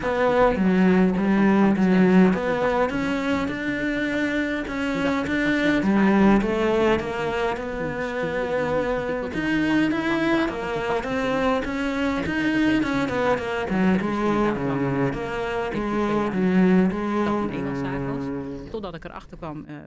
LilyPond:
\new Staff \with { instrumentName = "cello" } { \time 4/4 \tempo 4 = 103 b4 fis4 g4 fis4 | b4 cis'4 d'2 | cis'4 d'4 g4 a4 | ais4 b2. |
dis'4 e'4 ais4 c'4 | cis'4 dis'4 cis'8 b8 ais8 fis8 | gis4 cis4 ais4 gis4 | fis4 gis4 cis2 | }